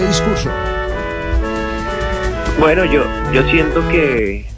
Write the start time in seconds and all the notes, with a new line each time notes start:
0.00 E3 B3 G#4 E5
0.44 F#3 F#4 A4 D5
0.93 G#3 E4 B4
1.39 A3 A4 C#5
1.85 G#3 F#4 D5
2.09 F#3
2.29 G#3 E4 B4 E5
2.54 D5
2.78 A3 A4 C#5
3.22 D3 F#4 B4
3.71 E3 E4 G#4
3.94 D4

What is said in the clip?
discurso? Bueno, yo, yo siento que